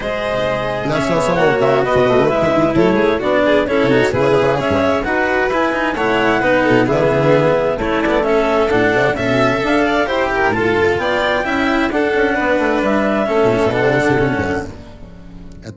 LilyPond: <<
  \new Staff \with { instrumentName = "clarinet" } { \time 4/4 \tempo 4 = 131 dis''2 e''4 fis''8 e''8 | dis''4 e''4 cis''4 d''4 | cis''4 b'4 e''4 fis''4 | gis''4 fis''2 e''4~ |
e''4 cis''8 d''8 e''4 fis''4 | e''4 f''4 g''4 a''4 | g''2 fis''2 | e''2 fis''2 | }
  \new Staff \with { instrumentName = "violin" } { \time 4/4 c''2 cis''2 | b'2 a'8 gis'8 fis'8 gis'8 | a'4 gis'4 cis''4 b'4~ | b'4 cis''4 b'8 a'8 gis'4~ |
gis'4 e'4 a'2 | e''4. d''8 c''8 ais'8 a'4 | d''4 e''4 a'4 b'4~ | b'4 a'2. | }
  \new Staff \with { instrumentName = "cello" } { \time 4/4 gis'2. fis'4~ | fis'4 e'2 d'4 | e'8 fis'8 gis'2 fis'4 | e'8 dis'8 e'4 dis'4 b4~ |
b4 a8 b8 cis'4 d'4 | a'2 g'4 f'4~ | f'4 e'4 d'2~ | d'4 cis'4 d'4 cis'4 | }
  \new Staff \with { instrumentName = "bassoon" } { \time 4/4 gis2 cis'8 b8 ais4 | b8 a8 gis4 a4 b4 | cis'8 dis'8 e'4 cis'4 dis'4 | e'4 a4 b4 e4~ |
e4 a2 d'4 | cis'4 d'4 e'4 f'4 | b4 cis'4 d'8 cis'8 b8 a8 | g4 a4 d2 | }
>>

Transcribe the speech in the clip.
Bless us all, God, for the work that we do and the sweat of our brow. We love you, we love you, and we love you. When it's all said and done, at